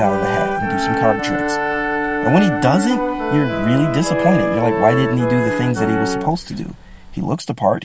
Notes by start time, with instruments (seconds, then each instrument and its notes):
0.00 bassoon G3, clarinet G4, oboe B4, flute G5
0.60 bassoon A3, clarinet C#4, oboe A4
1.15 bassoon D3, clarinet D4, flute F#5
2.31 bassoon D4
2.60 bassoon C#4
2.87 bassoon B3, oboe B4
3.18 bassoon A3
3.43 bassoon G#3, clarinet E4, flute E5
4.00 bassoon E3, oboe G#4, flute D5
4.59 bassoon A3, oboe A4, flute C#5
5.17 bassoon E3, oboe G#4, flute B4
5.44 clarinet D4
5.72 bassoon F#3, clarinet C#4, oboe F#4, flute A4